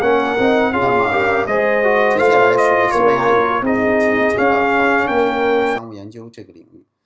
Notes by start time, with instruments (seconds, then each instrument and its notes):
0.00 tuba A#3, trombone C#4, horn A#4, trumpet F#5
0.38 tuba C4, trombone D#4
0.72 tuba C#4, trombone F4, horn G#4, trumpet F5
1.11 trombone G4, horn A#4
1.46 tuba G#3, trombone G#4, horn C5, trumpet D#5
1.83 trombone F#4
2.19 tuba A3, trombone F4, trumpet F5
2.57 trumpet D#5
2.91 tuba A#3, horn A#4, trumpet C#5
3.61 tuba C4, trombone D#4, horn G#4, trumpet D#5
4.35 trombone C#4, tuba C#4, trumpet F5
5.07 tuba A#3, horn A#4, trumpet G5